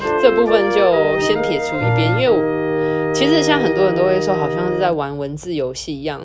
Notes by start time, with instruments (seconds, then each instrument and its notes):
0.00 tuba A3, trombone D4, horn F4, trumpet C5
0.24 trombone C4
0.46 tuba A#3, trombone A#3, trumpet D5
0.90 tuba G3, horn G4, trumpet D#5
1.14 tuba D#3, trombone D#4
1.34 tuba A#3, horn G#4, trumpet F5
1.56 horn A#4
1.71 horn C5
1.79 tuba A#2, trombone D4, horn A#4
2.04 horn F4
2.24 tuba D#3, trombone A#3, horn G4, trumpet D#5